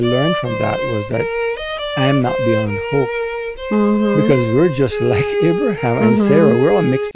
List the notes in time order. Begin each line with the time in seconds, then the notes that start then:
0.02 D5
0.43 C5
1.13 A#4
1.57 D#5
1.78 D5
2.24 C5
2.66 A#4
3.57 C5
4.89 G#4
5.76 A#4
6.25 G#4